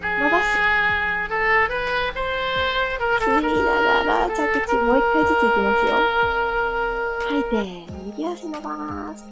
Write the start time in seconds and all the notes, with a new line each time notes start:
0.02 G#4
1.29 A4
1.69 B4
2.15 C5
2.99 A#4
3.20 A4
3.42 A#4
4.27 A4
4.67 A#4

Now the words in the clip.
伸ばす。吸いながら着地もう一回ずつ行きますよ。吐いて、右足伸ばす。